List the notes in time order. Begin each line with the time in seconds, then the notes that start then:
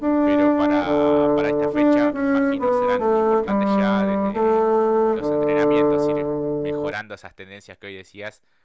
0.00 D4
0.84 D3
1.72 D4
2.13 C#4
2.59 B3
2.98 A3
3.47 G3
4.33 A3
5.19 D3